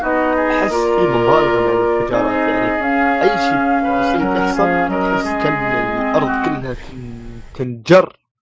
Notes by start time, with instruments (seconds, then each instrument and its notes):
0.00 bassoon B3, clarinet D#4, oboe F#4, flute D#5
0.35 oboe G#4
0.68 bassoon A#3, clarinet F4, oboe A#4, flute D5
2.08 bassoon C4, clarinet D#4, oboe G#4, flute D#5
2.78 bassoon C#4, clarinet C#4, flute F5
3.83 bassoon C#3, oboe B4
4.18 bassoon F#3, oboe A#4, flute F#5
4.55 bassoon F3, oboe G#4, flute F5
4.87 bassoon F#3, oboe A#4, flute D#5
5.24 bassoon G#3, oboe G#4
5.92 clarinet C4
6.26 oboe F#4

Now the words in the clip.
أحس في مبالغة مع الانفجارات يعني أي شيء بسيط يحصل تحس كأن الأرض كلها تن... تنجر.